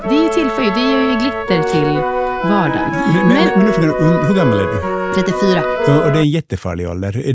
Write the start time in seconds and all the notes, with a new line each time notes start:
0.00 A3 A4 C#5 E5
1.45 A#3 F#4 F#5
1.92 B3 B4
2.39 E4 G#5
2.66 D#4
2.90 C#4 C#5
3.13 B3
3.36 A#3 F#4 F#5
3.57 E5
3.84 B3 B4 D#5
4.33 E3 G#4 C#5
4.81 F#3 F#4 A#4
5.28 B3 B4 D#5
5.75 A#3 G#4 E5
6.02 G#3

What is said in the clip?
Det är ju tillför ju, det ger ju glitter till vardagen. Men, men, men, nu frågar jag, hur gammal är du? 34. Ja, och det är en jättefarlig ålder.